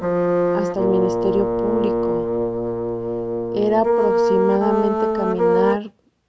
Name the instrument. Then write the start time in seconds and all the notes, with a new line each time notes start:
bassoon
0.00 F3
0.75 A#2
3.83 A#3
4.59 A3
5.37 A#3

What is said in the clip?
hasta el Ministerio Público. Era aproximadamente caminar